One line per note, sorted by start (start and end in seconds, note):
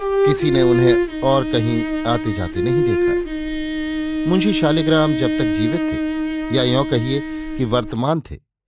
0.00 0.36 G4
0.39 1.08 F4
1.08 2.52 D#4
2.54 3.25 F4
3.25 7.95 D#4